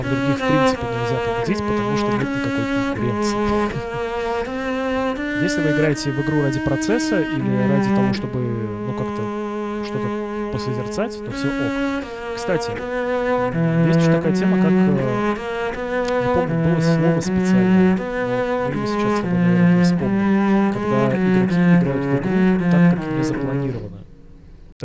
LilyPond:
\new Staff \with { instrumentName = "cello" } { \time 4/4 \tempo 4 = 81 cis'8 c'8 ais4 gis4 cis'4 | gis4 ais4 c'4 d'4 | dis'2 g4 gis4~ | gis2.~ gis16 cis'8.~ |
cis'16 ais4 b4 e4 fis8.~ | fis16 gis8 ais8 b4 e4 fis8.~ | fis16 b4 gis8. f4 g4 | gis8 fis8 f8 cis8 fis8 f8 dis8 cis8 | }